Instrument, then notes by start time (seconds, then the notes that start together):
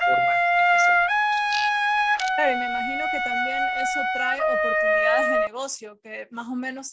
trumpet
0.00 F5
1.08 G#5
2.19 F#5
4.38 D#5